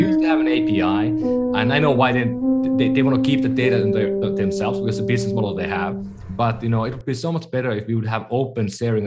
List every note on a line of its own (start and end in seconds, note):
0.00 1.20 D#4
1.22 2.41 B3
2.41 3.61 C4
3.61 6.01 G3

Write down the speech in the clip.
used to have an API, and I know why they they, they want to keep the data in their, themselves because the business model they have. But you know, it would be so much better if we would have open sharing